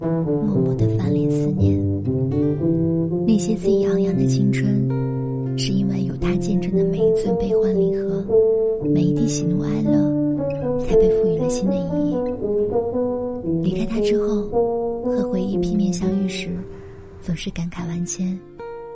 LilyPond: \new Staff \with { instrumentName = "tuba" } { \time 4/4 \tempo 4 = 116 e8 d8 c8 a,8 d4 g,4 | c8 d8 e4 f4 g4 | c1 | f4 g8 a8 ais8 a8 g4 |
a4 d2 d'4 | cis'8 b8 a4 b8 cis'8 d'8 b8 | gis8 ais8 b4 e8 fis8 gis4 | ais4 b4 f4 fis4 | }